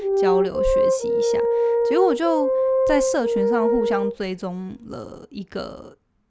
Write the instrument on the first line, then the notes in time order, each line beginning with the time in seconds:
horn
0.00 G4
0.51 C5
1.00 A#4
2.22 C5
3.19 A#4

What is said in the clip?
交流学习一下。结果就在社群上互相追踪了一个